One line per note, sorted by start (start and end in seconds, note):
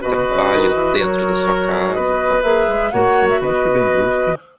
0.00 0.27 B2
0.00 2.42 F#4
0.00 0.97 B4
0.00 0.96 D#5
0.28 0.52 C#3
0.52 0.74 D#3
0.74 0.99 E3
0.96 1.96 F#3
0.96 1.95 A#4
0.96 1.93 C#5
1.93 2.43 B3
1.93 2.92 B4
1.93 2.41 D#5
2.42 2.67 A#3
2.42 2.91 G#4
2.42 2.90 E5
2.68 2.92 G#3
2.90 3.39 A#3
2.90 4.35 F#4
2.90 3.40 C#5
2.90 3.27 F#5
3.29 3.41 E5
3.39 4.35 B3
3.39 4.35 B4
3.39 4.35 D#5